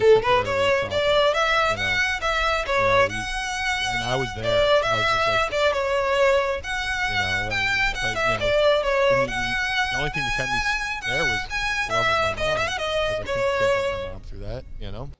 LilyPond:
\new Staff \with { instrumentName = "violin" } { \time 4/4 \tempo 4 = 136 a'8 b'8 cis''4 d''4 e''4 | fis''4 e''4 cis''4 fis''4~ | fis''2 d''4 e''4~ | e''8 d''8 cis''2 fis''4~ |
fis''4 g''4 fis''8 e''8 d''4 | cis''4 fis''2 gis''4~ | gis''4 fis''4 gis''4 e''4 | dis''8 e''16 fis''16 dis''4 cis''2 | }